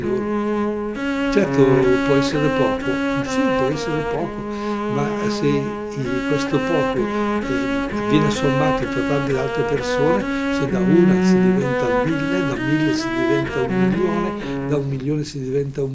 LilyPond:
\new Staff \with { instrumentName = "cello" } { \time 4/4 \tempo 4 = 129 gis2 cis'4 cis4 | cis'4 c'4 cis'4 c'4 | ais4 gis2.~ | gis4 cis'4 c'4 gis4 |
cis'4 gis4 c'4 cis'4 | ais4 b4 cis'4 fis4~ | fis4 b4 cis'4 dis'4 | e'4 ais8 fis8 gis4 cis4 | }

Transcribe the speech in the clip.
loro. Certo può essere poco, sì può essere poco, ma se questo poco eh, viene sommato tra tante altre persone, se da una si diventa mille, da mille si diventa un milione, da un milione si diventa un